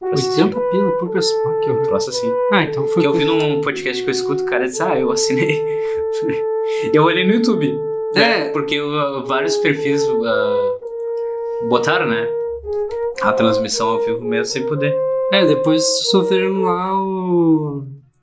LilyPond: \new Staff \with { instrumentName = "horn" } { \time 4/4 \tempo 4 = 114 fis'4 b'4 a'2 | b'4 a'2 fis'4~ | fis'4 a'2.~ | a'1~ |
a'4. gis'4 a'4 b'8~ | b'8 ais'2.~ ais'8 | gis'8 ais'8 c''4 ais'4 gis'8 ais'8 | c''2~ c''8 ais'4 a'8 | }